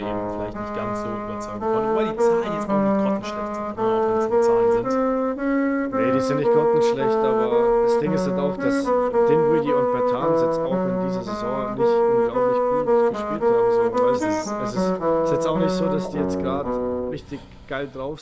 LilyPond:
\new Staff \with { instrumentName = "bassoon" } { \time 4/4 \tempo 4 = 112 gis,4 gis2 a4 | ais8 gis8 g4 gis4 a4 | ais4 c'4 cis'4 c'4 | ais4 a4 ais4 fis4 |
cis'8 b8 ais4 b4 e4 | fis4 gis4 ais4 b4 | ais8 gis8 ais4 b8 dis'8 gis8 fis8 | e4 fis4 fis,4 b,4 | }